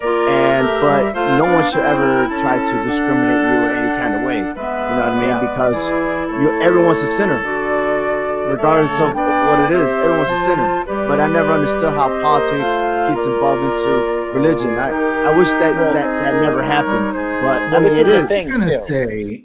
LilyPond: <<
  \new Staff \with { instrumentName = "flute" } { \time 4/4 \tempo 4 = 105 d''4 e''4 f''4 g''4 | a''4 fis''2. | e''4 d''2 cis''4~ | cis''4 d''2 e''8 a''8 |
g''4 e''4 a''4 d''4~ | d''4 dis''4 f''4 d''4~ | d''2 ais'2 | dis''4 cis''4 c''4 ais'4 | }
  \new Staff \with { instrumentName = "oboe" } { \time 4/4 ais'2 c''8 d''8 c''8 ais'8 | a'1 | b'2 gis'4 a'4~ | a'2. cis''4 |
d''4 c''2 b'4~ | b'4 c''2 ais'4~ | ais'4. gis'8 g'2 | gis'4 ais'4 gis'4. g'8 | }
  \new Staff \with { instrumentName = "clarinet" } { \time 4/4 f'4 g'4 f'8 d'8 e'4~ | e'4 d'2. | b2 e'2~ | e'4 fis'2 a'4 |
d'4 g'4 f'4 g'4~ | g'2 f'2~ | f'2 dis'2~ | dis'1 | }
  \new Staff \with { instrumentName = "bassoon" } { \time 4/4 ais4 a8 g8 a8 b8 c'4 | cis'4 d'2. | gis2 e4 a4~ | a4 d2 a4 |
b4 c'4 f4 g4~ | g4 c'8 ais8 a4 ais4~ | ais4 ais,4 dis4 dis'8 cis'8 | c'8 ais8 gis8 g8 gis4 dis4 | }
>>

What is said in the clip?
And but no one should ever try to discriminate you in any kind of way. You know what I mean? Yeah. Because you everyone's a sinner, regardless of what it is. Everyone's a sinner. But I never understood how politics gets involved into religion. I I wish that Well- that that never happened. But Well, I mean, it is. Thing, I'm gonna say